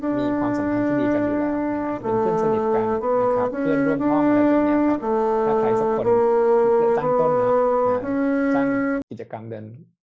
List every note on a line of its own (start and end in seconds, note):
0.00 2.00 D4
2.03 3.00 A3
3.00 3.50 B3
3.50 3.98 C#4
3.98 4.98 D4
5.00 6.00 A3
6.03 6.99 A#3
6.99 7.99 B3
8.01 9.01 C#4